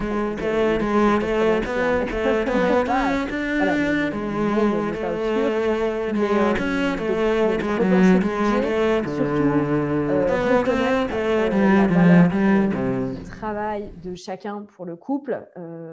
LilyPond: \new Staff \with { instrumentName = "cello" } { \time 4/4 \tempo 4 = 146 gis4 a4 gis4 a4 | b4 a4 b4 cis'4 | d'2 gis2 | a2. gis4 |
cis'4 a4. gis8 fis4 | gis4 a4 d2~ | d4 b4 c'4 a4 | g4 f4 g4 c4 | }